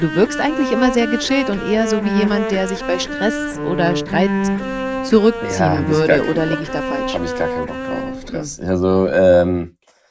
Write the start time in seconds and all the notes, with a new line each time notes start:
0.00 D#4
0.26 D4
0.47 C4
0.98 D4
1.28 C4
1.54 A#3
1.77 A3
2.03 G3
2.28 A3
2.55 A#3
2.79 C4
3.07 D4
3.55 D3
4.09 G3
4.59 C4
5.14 A#3
5.61 D#3
6.17 D#4
6.37 D4
6.67 C4
7.17 B3
7.68 C4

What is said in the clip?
du wirkst eigentlich immer sehr gechillt und eher so wie jemand, der sich bei Stress oder Streit zurückziehen Ja, würde. Oder liege ich da falsch? Habe ich gar keinen Bock drauf auf Stress. Also, ähm,